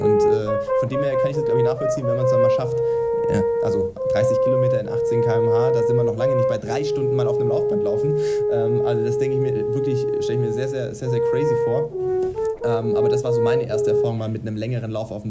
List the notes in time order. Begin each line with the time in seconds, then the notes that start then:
0.00 G#4
0.45 C#5
0.66 C5
0.91 C#5
1.11 C5
1.33 A#4
1.76 D#5
2.01 C#5
2.19 C5
2.60 A#4
3.96 C5
4.84 A#4
6.16 C5
6.64 G#4
11.04 A#4
11.91 F#4
12.34 A4
12.61 A#4
12.81 G#4
13.23 A#4
13.69 G#4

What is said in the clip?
Und äh, von dem her kann ich das, glaube ich, nachvollziehen, wenn man es dann mal schafft, ja, also 30 Kilometer in 18 km/h, da sind wir noch lange nicht bei drei Stunden mal auf einem Laufband laufen. Ähm, also das denke ich mir wirklich, stelle ich mir sehr, sehr, sehr, sehr crazy vor. Ähm, aber das war so meine erste Erfahrung mal mit einem längeren Lauf auf dem